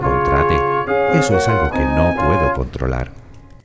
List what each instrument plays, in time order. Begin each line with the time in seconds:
0.00 tuba C#3, trombone F4, horn G#4, trumpet C#5
0.84 tuba C#4, trombone G#4, horn C#5, trumpet F5
1.08 tuba C4
1.28 tuba A#3, trombone F#4, trumpet F#5
1.47 trombone F4
1.72 tuba C4, trombone D#4, horn D#5, trumpet G#5
2.15 tuba C#4, trombone F4, horn C#5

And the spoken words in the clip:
contrate. Eso es algo que no puedo controlar